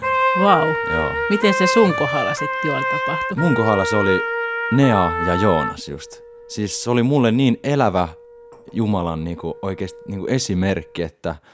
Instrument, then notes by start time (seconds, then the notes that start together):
trumpet
0.01 C5
0.47 A#4
1.41 C5
1.89 D5
2.37 C5
3.37 A#4
4.81 A4
5.76 A#4